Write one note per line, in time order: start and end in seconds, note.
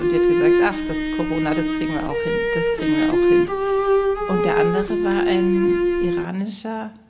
0.00 0.69 F4
0.70 2.08 D#4
2.10 2.78 A#4
2.78 3.11 D#4
3.11 3.45 F4
3.47 4.15 G4
4.15 4.84 G#4
4.88 6.25 F4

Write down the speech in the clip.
und die hat gesagt, ach, das ist Corona, das kriegen wir auch hin, das kriegen wir auch hin. Und der andere war ein iranischer